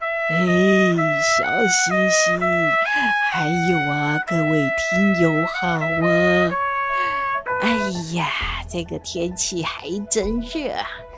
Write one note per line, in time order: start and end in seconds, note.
0.00 0.46 E5
0.46 0.93 D#5
0.97 1.43 E5
1.43 1.90 F#5
1.90 2.37 D#5
2.40 2.85 E5
2.85 3.31 G#5
3.31 4.26 F#5
4.26 5.54 E5
5.54 5.77 F#5
5.80 6.01 E5
6.01 6.49 D#5
6.49 7.44 C#5
7.46 7.93 B4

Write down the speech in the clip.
哎，小星星，还有啊，各位听友好啊！哎呀，这个天气还真热啊！